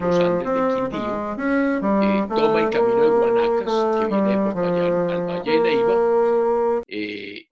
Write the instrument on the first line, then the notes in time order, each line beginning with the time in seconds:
bassoon
0.00 F3
0.44 C4
0.91 G#3
1.36 C#4
1.81 G3
2.29 A3
2.71 A#3
3.65 A3
4.09 G3
4.54 F3
5.45 A#3